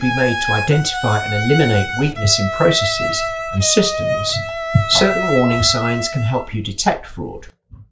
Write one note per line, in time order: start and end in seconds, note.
0.00 0.70 G#5
0.70 2.14 F#5
2.15 3.59 E5
3.59 4.31 D#5
4.31 6.48 E5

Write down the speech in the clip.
be made to identify and eliminate weakness in processes and systems, certain warning signs can help you detect fraud.